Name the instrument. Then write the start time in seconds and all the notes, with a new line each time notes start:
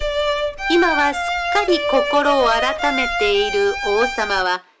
violin
0.00 D5
0.58 G5
1.12 F5
1.68 D5
2.22 D#5
2.78 F5
3.33 G5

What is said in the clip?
今はすっかり心を改めている王様は